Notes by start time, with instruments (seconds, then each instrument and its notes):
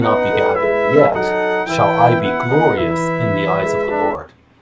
0.00 tuba B3, trombone D#4, horn B4, trumpet F#5
0.30 tuba A3
0.53 tuba G#3, trombone E4, trumpet E5
1.11 tuba F#3, trombone D#4, horn A4, trumpet F#5
1.66 tuba E3, trombone E4, horn B4, trumpet G5
2.21 tuba B3, trumpet F#5
2.49 trombone D#4
2.76 tuba E3, trombone E4, trumpet E5
3.61 tuba G#3
3.90 trombone D4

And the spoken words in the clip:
not be gathered, yet shall I be glorious in the eyes of the Lord,